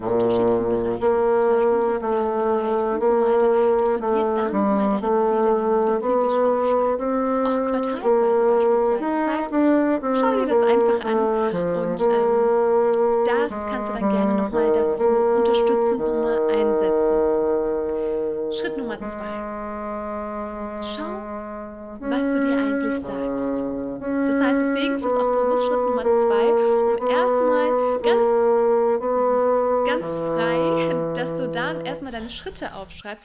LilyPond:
\new Staff \with { instrumentName = "bassoon" } { \time 4/4 \tempo 4 = 60 ais,4 ais4 a4 ais4 | a8 g8 a4 b4 c'4 | ais4 dis'8 d'8 c'8 ais8 a8 f8 | ais4. gis8 g8 dis8 ais4 |
dis2. gis4~ | gis2 cis'4 cis4 | cis'4 b4 ais4 b4 | ais4 b4 e2 | }